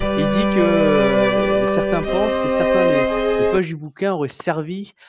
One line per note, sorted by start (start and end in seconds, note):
0.00 2.06 G3
0.00 3.06 G4
0.00 2.06 B4
0.00 2.02 D5
2.03 3.58 C4
2.03 3.58 C5
2.03 3.57 D#5
3.07 3.58 G#4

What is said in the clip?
Il dit que euh, certains pensent que certains des, des pages du bouquin auraient servi